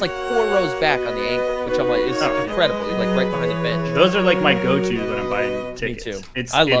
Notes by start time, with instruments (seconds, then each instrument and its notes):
0.00 cello A#3, viola F#4, violin C#5 F#5
0.84 cello B3, violin B4 D#5
1.66 viola D#4, violin F#4 B4
2.06 cello A#3, violin C#5
2.47 cello G#3, viola G#4, violin B4 D#5
2.90 cello F#3
3.30 cello E3, violin C#5
4.11 cello F#3, viola F#4, violin A#4
4.94 cello B2, violin B4 D#5